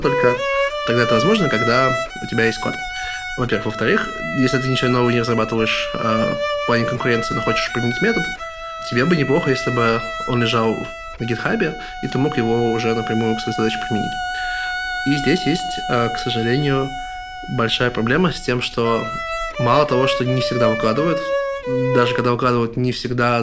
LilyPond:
\new Staff \with { instrumentName = "violin" } { \time 4/4 \tempo 4 = 86 b'8 cis''8 d''4 e''4 fis''4~ | fis''4 e''2. | d''2 e''4 fis''4 | e''1 |
fis''1~ | fis''1~ | fis''2. e''4 | d''8 cis''8 d''4 cis''4 b'4 | }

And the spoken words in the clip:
только тогда это возможно, когда у тебя есть код. Во-первых. Во-вторых, если ты ничего нового не разрабатываешь э, в плане конкуренции, но хочешь применить метод, тебе бы неплохо, если бы он лежал на гитхабе, и ты мог его уже напрямую к своей задаче применить. И здесь есть, э, к сожалению, большая проблема с тем, что мало того, что не всегда выкладывают, даже когда выкладывают, не всегда